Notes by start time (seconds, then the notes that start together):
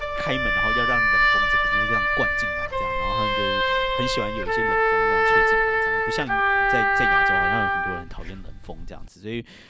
0.00 D5
2.71 C5
4.46 A4
6.27 G4